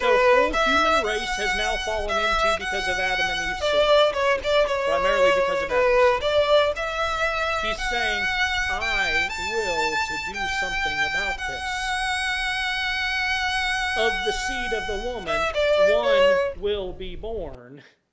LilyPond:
\new Staff \with { instrumentName = "violin" } { \time 4/4 \tempo 4 = 116 b'4 e''4 fis''2 | e''4 fis''2 d''4 | cis''8 d''8 cis''2 b'4 | d''4 e''2 fis''4~ |
fis''4 g''4 a''2 | g''2 fis''2~ | fis''1~ | fis''4. e''8 d''4 cis''4 | }